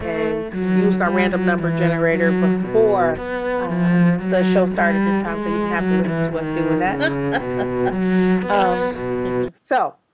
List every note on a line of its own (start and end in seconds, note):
0.00 0.51 A3
0.52 1.04 F#3
1.04 1.30 G3
1.32 1.58 F#3
1.59 2.11 E3
2.12 2.63 F#3
2.63 3.15 B2
3.17 3.69 B3
3.69 4.19 F3
4.19 4.71 F#3
4.76 5.25 G3
5.25 5.78 G#3
5.78 6.04 F#3
6.06 6.32 E3
6.32 6.84 D#3
6.85 7.38 C#3
7.39 7.90 B2
7.90 8.42 F#3
8.42 8.94 B3
8.94 9.47 B2